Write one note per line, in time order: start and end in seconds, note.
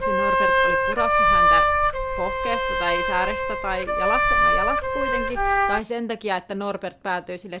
0.00 0.95 C5
0.95 1.92 D5
1.93 3.86 C5
3.86 4.81 D5
4.81 5.30 C5
5.34 5.80 G4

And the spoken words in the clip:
se Norbert oli purassut häntä pohkeesta tai säärestä tai jalasta, no jalasta kuitenkin, tai sen takia, että Norbert päätyy sille